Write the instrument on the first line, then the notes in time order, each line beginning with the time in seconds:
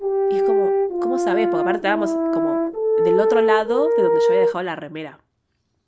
horn
0.00 G4
0.89 F4
1.82 E4
2.73 A4
3.64 A#4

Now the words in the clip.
Y es como, ¿cómo sabes? Porque aparte estábamos como del otro lado de donde yo había dejado la remera.